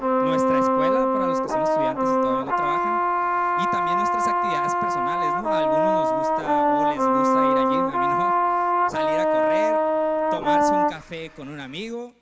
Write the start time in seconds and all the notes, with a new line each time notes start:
0.00 C4
1.50 D#4
1.95 C4
2.50 F4
5.43 D#4
6.46 D4
6.95 C4
7.92 F4
8.92 D#4
10.44 D4